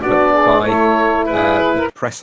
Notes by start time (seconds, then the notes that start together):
0.00 B3 D4 F#4 D5
0.32 G#4
0.62 A3 E4 A4 C#5
1.25 E4 G#4 B4
1.76 A#4